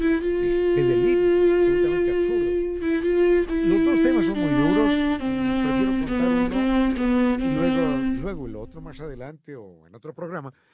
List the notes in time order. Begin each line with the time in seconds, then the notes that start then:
0.00 E4
0.21 F4
2.81 E4
3.02 F4
3.49 E4
4.34 D4
5.19 C4
6.07 B3
6.52 C4
6.96 B3
7.39 C4